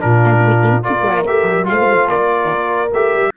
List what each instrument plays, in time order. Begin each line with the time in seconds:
0.00 tuba A#2, trombone D4, horn F4, trumpet A#4
0.83 tuba A#3, trombone F4, horn A#4, trumpet D5
1.26 tuba A3, trombone G4, trumpet E5
1.48 tuba G3
1.64 tuba A3, trombone F4, trumpet F5
1.71 horn C5
2.08 tuba A#3, horn A#4, trumpet D5
2.92 tuba A3, trombone G4, trumpet E5
3.13 tuba G3